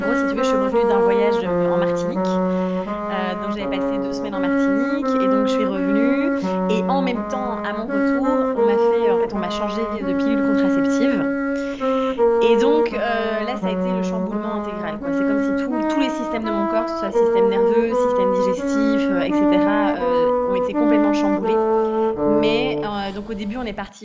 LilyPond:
\new Staff \with { instrumentName = "bassoon" } { \time 4/4 \tempo 4 = 84 cis'8 c'8 ais4 f4 fis4 | gis4 cis4 cis'4 c'4 | cis'4 fis4 gis4 cis'8 c'8 | ais4 gis4 cis'2~ |
cis'8 c'8 ais4 gis4 fis4 | gis4 cis'4 dis'4 e'4 | ais4 b4 cis'4 d'4 | b4 d'4 a4 d4 | }